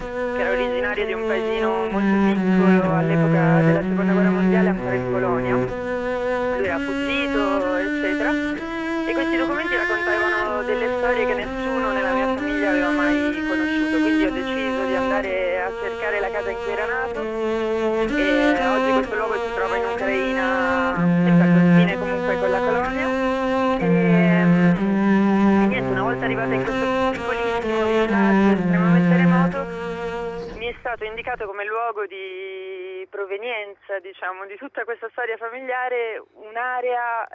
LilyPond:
\new Staff \with { instrumentName = "cello" } { \time 4/4 \tempo 4 = 63 b4 a4 g8 fis8 e4 | fis4 b,4 b4 cis'4 | d'4 e'4 f'4 b4 | c'4 d'4 dis'4 c'4 |
ais2 a4 d'8 c'8 | ais4 c'4 f4 b4 | c'4 f4 g4 c4 | c'8 ais8 a8 g8 f4 ais4 | }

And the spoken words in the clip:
che era originario di un paesino molto piccolo all'epoca della seconda guerra mondiale, ancora in Polonia. Lui era fuggito, eccetera. E questi documenti raccontavano delle storie che nessuno nella mia famiglia aveva mai conosciuto, quindi ho deciso di andare a cercare la casa in cui era nato e oggi questo luogo si trova in Ucraina, sempre al confine comunque con la colonia. E, mm, e niente, una volta arrivata in questo piccolissimo villaggio estremamente remoto, mi è stato indicato come luogo di provenienza, diciamo, di tutta questa storia familiare, un'area